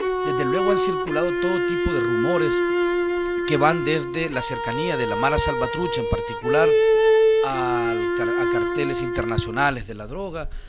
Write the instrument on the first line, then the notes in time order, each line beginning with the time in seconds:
violin
0.00 F#4
1.08 F4
4.32 A#4
6.41 A4
7.53 F4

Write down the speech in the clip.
Desde luego han circulado todo tipo de rumores que van desde la cercanía de la Mara Salvatrucha en particular a carteles internacionales de la droga.